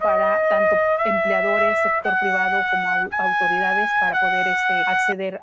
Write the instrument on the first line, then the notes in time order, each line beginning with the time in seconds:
trumpet
0.00 D#5
0.98 E5
2.04 F#5
3.10 G#5
4.12 F#5